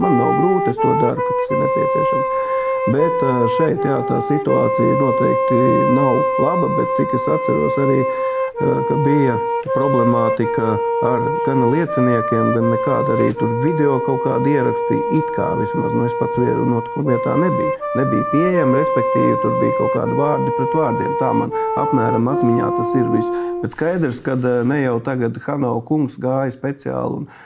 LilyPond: \new Staff \with { instrumentName = "saxophone" } { \time 4/4 \tempo 4 = 81 g'4 a'8 b'8 c''2 | b'4 g'4 c''2~ | c''2.~ c''8 ais'8~ | ais'4 c''4 ais'2 |
d''4 c''4 ais'2~ | ais'2. c''4 | d''4 c''2 ais'4~ | ais'4 a'4 f'2 | }